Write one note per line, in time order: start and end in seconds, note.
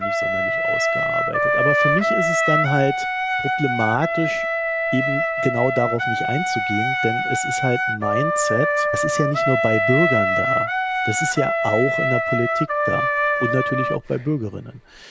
0.00 1.33 E5
1.33 1.99 D5
2.00 2.65 E5
2.65 3.98 F#5
4.01 5.98 E5
5.98 7.98 F#5
8.01 9.34 D5
9.34 10.67 E5
10.67 11.34 F#5
11.35 12.68 E5
12.68 14.01 D5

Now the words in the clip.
nicht sonderlich ausgearbeitet. Aber für mich ist es dann halt problematisch, eben genau darauf nicht einzugehen, denn es ist halt ein Mindset. Das ist ja nicht nur bei Bürgern da. Das ist ja auch in der Politik da. Und natürlich auch bei Bürgerinnen.